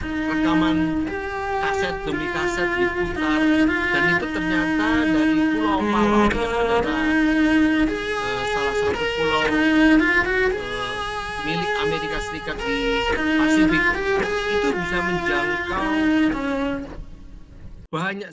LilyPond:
\new Staff \with { instrumentName = "cello" } { \time 4/4 \tempo 4 = 114 dis'2 g'2 | f'2 dis'4 f'4 | dis'2. gis4 | ais4 dis'2 gis'4~ |
gis'4 ais'4 dis'4 f'8 fis'8 | gis'1 | ais'4 dis'4 f'8 g'8 gis'4 | f'2 dis'4 cis'4 | }